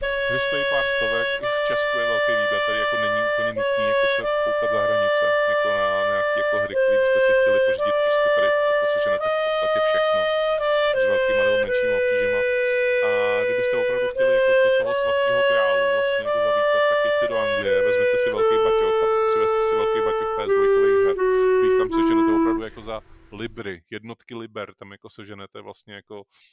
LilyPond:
\new Staff \with { instrumentName = "clarinet" } { \time 4/4 \tempo 4 = 85 cis''2 d''2~ | d''4 cis''4 d''2~ | d''4. c''4. d''4~ | d''4 dis''2 d''8 c''8~ |
c''8 b'2.~ b'8 | c''4 cis''2 d''4~ | d''8 cis''8 b'4 a'2~ | a'4 g'4 fis'4 e'4 | }